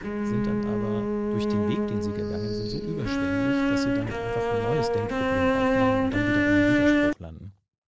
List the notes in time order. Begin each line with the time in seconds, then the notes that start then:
0.03 G#3
3.05 C#4
4.10 A#3
5.10 C4
6.13 D4